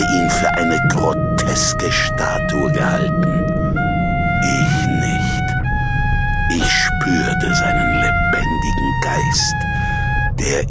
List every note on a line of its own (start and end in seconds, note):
0.00 0.94 F5
0.96 3.75 D#5
3.75 4.68 F5
4.68 5.62 F#5
5.62 6.56 G#5
6.59 7.49 F#5
7.49 8.41 F5
8.41 9.35 A#5
9.37 10.31 G#5